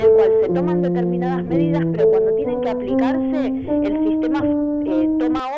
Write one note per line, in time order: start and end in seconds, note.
0.00 0.47 A3
0.47 1.45 F3
1.49 1.95 E3
1.95 2.44 A3
2.44 2.88 B3
2.88 3.62 C4
3.67 3.90 D4
3.90 4.39 D#4
4.39 4.86 D4
4.86 5.35 D#4